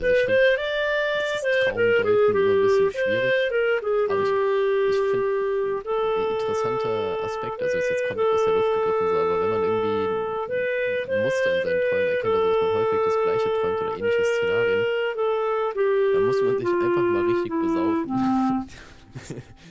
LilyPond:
\new Staff \with { instrumentName = "clarinet" } { \time 4/4 \tempo 4 = 103 b'8 c''8 d''4. c''8 ais'8 gis'8 | g'4 c''4 ais'8 gis'8 g'4~ | g'2 a'2~ | a'4 b'4 a'2~ |
a'2 b'4 c''4 | b'4 a'2. | ais'2 a'4 g'4~ | g'8 f'4. e'4 c'4 | }